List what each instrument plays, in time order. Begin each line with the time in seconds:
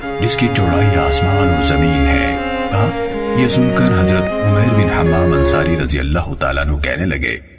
0.00 cello C#3, viola C#4, violin G#4 F5
1.94 cello C#4
2.36 cello C4
2.71 cello A#3, violin A#4
3.12 cello G#3
3.49 cello F#3, violin D#5
4.27 cello G#3, viola C4, violin G#4
5.04 cello C#3, viola F4, violin C#5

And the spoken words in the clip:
جس کی چوڑائی آسمان اور زمین ہے۔ کہا یہ سن کر حضرت عمیر بن حمام انصاری رضی اللہ تعالیٰ نو کہنے لگے،